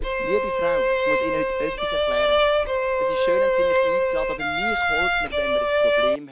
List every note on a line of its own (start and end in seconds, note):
0.03 1.77 C5
1.77 2.65 D5
2.66 4.38 C5
4.38 5.27 F5
5.31 6.16 D5